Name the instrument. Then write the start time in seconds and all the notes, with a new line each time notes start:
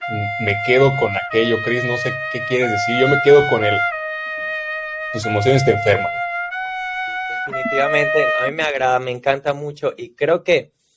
trumpet
0.01 F5
1.30 D#5
2.61 F5
3.26 F#5
3.60 F5
3.91 D#5
5.22 F5
6.50 F#5
7.51 E5
7.83 D#5